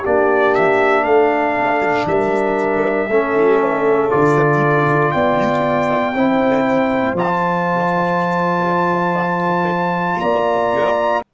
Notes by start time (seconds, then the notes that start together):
0.00 A#3 D4 G4 D5
0.54 E5
1.04 A3 A4 F5
2.06 G3 A#4 E5
3.08 A3 C#4 A4
4.09 D3 F4 D5
5.11 B3 D5 G5
6.14 C4 E4 C5
7.13 F3 F4 A5
10.19 A#3 D5 A#5